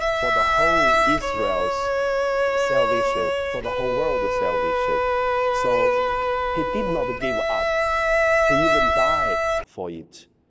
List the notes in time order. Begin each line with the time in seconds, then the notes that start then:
0.00 E5
1.21 C#5
3.64 B4
7.20 E5